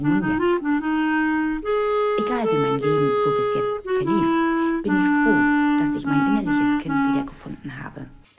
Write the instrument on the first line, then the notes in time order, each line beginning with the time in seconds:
clarinet
0.00 D4
0.20 D#4
0.38 F4
0.61 D4
0.79 D#4
1.62 G#4
2.41 A4
2.79 G#4
3.84 F#4
4.03 E4
4.84 D4
6.01 C#4
6.42 D4
6.84 C#4